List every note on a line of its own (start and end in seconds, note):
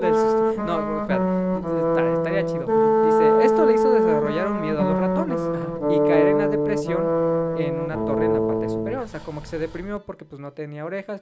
0.00 0.53 A3
0.56 1.07 G#3
1.07 1.60 F#3
1.61 2.66 E3
2.66 4.22 A3
4.22 4.75 G#3
4.78 5.26 F#3
5.26 5.78 E3
5.78 6.83 D3
6.83 7.89 E3
7.90 8.96 A2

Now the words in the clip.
del susto. No, espérate. Estaría chido. Ajá. Dice, esto le hizo desarrollar un miedo a los ratones Ajá. y caer en la depresión en una torre en la parte superior. O sea, como que se deprimió porque pues no tenía orejas.